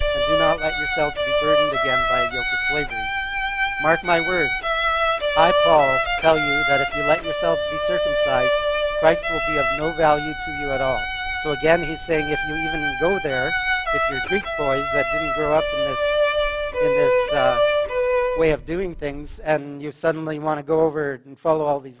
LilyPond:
\new Staff \with { instrumentName = "violin" } { \time 4/4 \tempo 4 = 104 d''4 fis''4 d''4 e''4 | fis''4 g''2 fis''4 | e''4 d''4 e''8 f''16 g''16 f''4 | e''8 d''2.~ d''8 |
e''4 fis''2.~ | fis''4 g''2 fis''4 | e''8 fis''16 g''16 e''2 d''4~ | d''4 b'4 d''4 b'4 | }